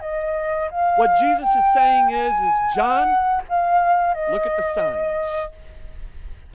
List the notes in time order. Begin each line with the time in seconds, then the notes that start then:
0.00 D#5
0.70 F5
1.40 G5
2.09 G#5
2.72 F#5
3.48 F5
4.14 D#5